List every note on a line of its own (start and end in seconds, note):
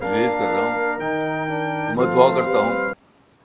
0.00 0.98 A#3
0.00 1.00 D4
0.00 1.97 A#4
0.00 0.99 F5
0.98 1.95 D#3
0.98 1.48 D#4
0.98 1.97 G5
1.48 1.94 D4
1.94 2.43 F3
1.94 2.93 C4
1.94 2.45 A4
1.94 2.93 F5
2.43 2.92 G3
2.43 2.93 B4